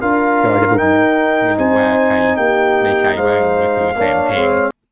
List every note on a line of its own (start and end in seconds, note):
0.00 0.78 D4
0.00 0.77 F4
0.00 1.57 A#4
0.00 0.77 F5
0.77 3.93 D#4
0.77 1.57 D#4
0.77 1.56 G5
1.57 2.36 C4
1.57 2.36 C5
1.57 2.36 G#5
2.36 3.15 A#3
2.36 3.16 G4
2.36 3.15 G5
3.15 3.94 G#3
3.15 3.95 C5
3.15 4.71 F5
3.95 4.33 A#3
3.95 4.34 D4
3.95 4.71 C#5
4.33 4.71 G#3
4.33 4.71 C4